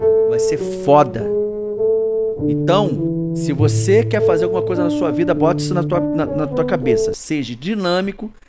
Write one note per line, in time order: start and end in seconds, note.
0.00 0.58 A3
0.58 1.17 F#3
1.18 1.77 G#3
1.77 2.36 A3
2.38 2.95 D3
2.95 3.55 E3
3.58 4.17 A2
4.17 4.74 A3
4.74 5.33 D4
5.33 5.92 D3
5.93 6.23 D4
6.26 6.51 C#4
6.51 6.80 B3
6.84 7.13 A3